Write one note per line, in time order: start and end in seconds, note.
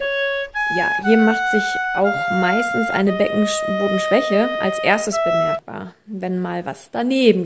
0.00 0.50 C#5
0.53 1.02 G#5
1.02 2.03 F#5
2.03 3.05 F5
3.05 5.08 D#5
5.11 5.59 E5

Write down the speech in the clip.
ja, hier macht sich auch meistens eine Beckenbodenschwäche als erstes bemerkbar, wenn mal was daneben